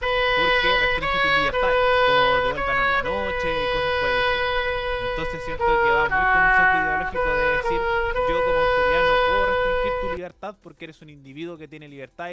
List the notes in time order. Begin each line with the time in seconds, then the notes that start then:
0.01 B4
1.01 C#5
1.52 B4
2.56 C#5
3.03 B4
5.59 A#4
6.09 F#4
7.14 B4
7.63 A#4
8.14 B4